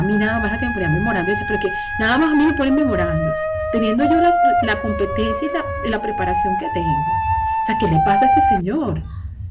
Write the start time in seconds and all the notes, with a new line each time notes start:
0.00 G#5
2.64 D#5
3.97 F5
4.62 C#5
5.96 G#5
6.62 A5
7.92 G5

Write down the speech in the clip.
a mí nada más la que me ponía memorando y decía, pero que nada más a mí me ponen memorando teniendo yo la, competencia y la, preparación que tengo. O sea, ¿qué le pasa a este señor?